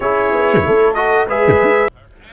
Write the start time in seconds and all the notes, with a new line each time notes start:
0.00 C#4 E4 G#4 C#5
0.32 B3
0.66 A3 A4
0.94 F#4 D#5
1.27 G#3 G#4 B4 E5